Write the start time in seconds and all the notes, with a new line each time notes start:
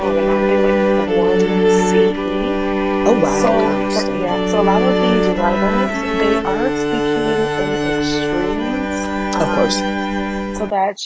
0.00 G3 D4 G4 B4
1.07 F#3 A4
2.12 G3 G4 B4
4.27 F#3 A4 D5
5.35 G3 B4 E5
5.89 A3 C#4 A4
6.44 D3 D4 F#5
8.55 G3 B4 G5